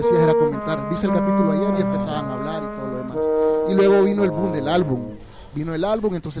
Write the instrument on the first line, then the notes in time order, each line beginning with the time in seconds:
bassoon
0.00 A#3
0.50 G#3
1.05 G3
2.09 G#3
3.11 D#3
4.14 G#2